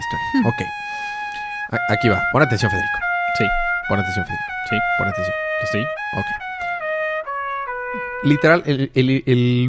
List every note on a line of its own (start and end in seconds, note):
0.00 0.41 A#5
0.41 1.69 G#5
1.73 2.36 F5
2.37 2.59 F#5
2.59 3.00 G#5
3.00 3.83 F5
3.83 4.25 F#5
4.27 4.48 G#5
4.48 4.69 F#5
4.69 5.11 F5
5.11 5.96 D#5
5.96 6.38 G#5
6.40 6.59 F#5
6.59 6.80 F5
6.80 7.23 D#5
7.25 7.66 C#5
7.66 8.51 B4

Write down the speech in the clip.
historia. ok. A- aquí va. Pon atención, Federico. Sí, Pon atención, Federico. sí, Pon atención. sí. Ok. Literal, el, el- el